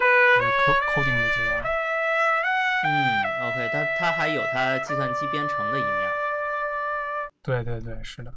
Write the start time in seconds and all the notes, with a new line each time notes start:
0.00 B4
0.40 C#5
0.80 D5
1.63 E5
2.43 F#5
2.83 G5
3.24 E5
4.88 D5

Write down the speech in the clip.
就是 coding 的阶段了。嗯，OK，它它还有它计算机编程的一面儿。对对对，是的。